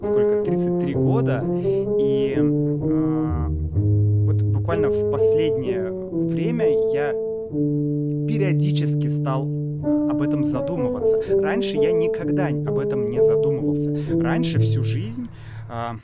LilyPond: \new Staff \with { instrumentName = "tuba" } { \time 4/4 \tempo 4 = 128 gis4 f4 c4 f8 g8 | gis4 d4 dis4 dis,4 | gis,2 gis4 a4 | fis4 e4 a2 |
d1~ | d4 d'4. cis'8 b8 a8 | g4 a4 d4 gis4 | a4 d4 e4 a,4 | }